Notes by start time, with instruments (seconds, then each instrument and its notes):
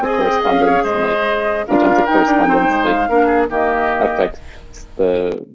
0.00 bassoon C4, clarinet G#4, oboe D#5, flute G#5
0.21 flute G5
0.43 bassoon C#4, flute F5
0.66 oboe C#5
0.83 bassoon G#3, oboe C5, flute D#5
1.66 bassoon D4, clarinet F4, oboe A#4, flute F5
2.06 clarinet D#4, bassoon D#4, flute G5
2.26 bassoon D4
2.48 bassoon C4, oboe C5
2.69 bassoon G#3
2.85 flute F5
3.08 bassoon A#3, clarinet D4, oboe A#4
3.26 oboe G#4
3.48 bassoon D#3, clarinet A#3, oboe G4, flute D#5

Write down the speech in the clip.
the correspondence and like sometimes the correspondence like affects the